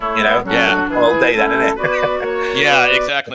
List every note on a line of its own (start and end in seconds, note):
0.00 0.22 A3
0.00 0.42 E4
0.00 0.21 C#5
0.22 0.43 G#3
0.22 0.44 B3
0.22 0.45 B4
0.43 0.87 F#3
0.43 0.67 C#4
0.43 0.90 F#4
0.43 0.89 A4
0.67 1.10 D4
0.87 1.32 E3
0.87 1.34 G#4
0.87 1.33 B4
1.10 1.32 E4
1.32 1.76 A3
1.32 1.75 C#4
1.32 1.75 E4
1.32 1.77 A4
1.75 2.20 B3
1.75 3.09 F#4
1.75 2.20 B4
1.75 2.22 D5
2.20 2.64 A#3
2.20 2.65 C#5
2.20 2.67 C#5
2.65 3.09 B3
2.65 3.09 B4
2.65 3.09 D5